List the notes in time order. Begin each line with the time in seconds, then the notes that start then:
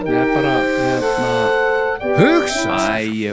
0.00 D#4 G4 A#4 G5
0.52 C5
0.99 A3 A4 F#5
1.99 B3 G4 D5 G5
2.49 C#4 E4 E5